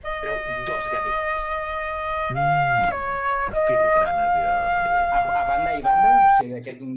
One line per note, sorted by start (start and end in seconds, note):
0.03 2.35 D#5
2.35 2.91 F5
2.91 3.49 C#5
3.52 4.05 D#5
4.05 5.80 F5
5.83 6.41 G5